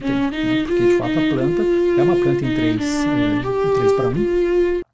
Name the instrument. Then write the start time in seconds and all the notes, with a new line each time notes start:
viola
0.01 C#4
0.32 D#4
0.68 F4
1.02 D#4
1.39 F4
2.42 D#4
2.77 D4
3.43 G4
4.15 F4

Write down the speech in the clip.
templo, né, porque de fato a planta é uma planta em 3 é, para 1. Um.